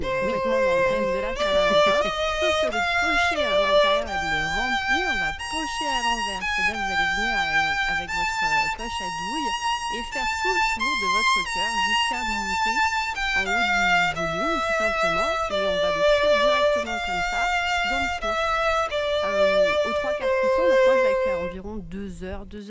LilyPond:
\new Staff \with { instrumentName = "violin" } { \time 4/4 \tempo 4 = 89 c''2 d''4 dis''4 | f''4 d''4 g''2 | ais''4. gis''8 g''2 | a''4 ais''2 a''4 |
c'''4 ais''4 a''4. g''8 | f''4 e''2 d''4~ | d''4 f''2 e''4 | d''2 c''2 | }